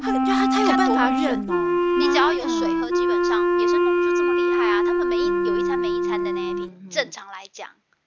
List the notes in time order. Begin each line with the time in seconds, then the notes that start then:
0.00 C4
1.48 F4
2.40 E4
2.87 F4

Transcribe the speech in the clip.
他他他有办法忍哦。你只要有水喝，基本上野生动物就这么厉害啊。他们每一有一餐没一餐的那一瓶，正常来讲。